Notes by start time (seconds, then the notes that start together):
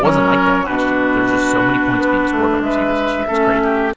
0.00 F#3 C#4 A#4 C#5
0.66 B2 D4 F#4 B4
1.96 B3
2.31 A3
2.60 G#3 B4 E5
3.27 A3 C#4 A4
3.63 G4